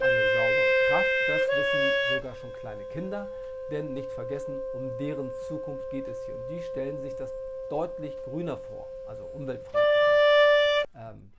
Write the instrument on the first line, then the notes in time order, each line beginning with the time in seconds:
clarinet
0.00 C5
1.48 C#5
2.21 C5
9.73 D5